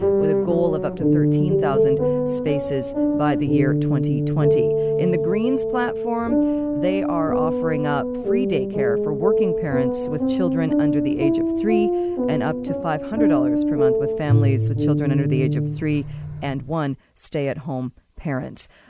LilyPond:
\new Staff \with { instrumentName = "tuba" } { \time 4/4 \tempo 4 = 122 g4 fis4 d4 g8 a8 | b4 cis'4 d'4 d4~ | d4 a2.~ | a8. d'2 b4~ b16~ |
b8. g4 gis4 a4 b16~ | b8. c'4 d'4 e'4 f'16~ | f'8. b4 cis'4 d'4~ d'16 | a4 a,4 d2 | }